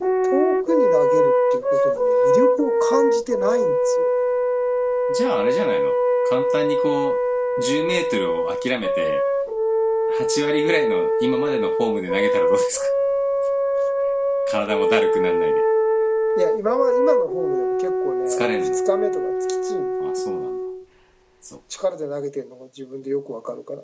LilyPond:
\new Staff \with { instrumentName = "horn" } { \time 4/4 \tempo 4 = 92 fis'4 b'4. cis''8 b'4 | ais'4 b'2.~ | b'1~ | b'4. cis''4 a'4.~ |
a'2~ a'8 b'4 cis''8~ | cis''2~ cis''8 a'4.~ | a'4. b'4 fis'4.~ | fis'1 | }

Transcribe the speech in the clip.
遠くに投げるっていうことにね魅力を感じてないんですよ。じゃああれじゃないの？簡単にこ う10メートルを諦めて 8割ぐらいの今までのフォームで投げたらどうですか？体もだるくならないで。いや今は今のフォームでも結構ね疲れんの？2日目とかきついんあそうなんだ 力で投げてるのが自分でよくわかるから。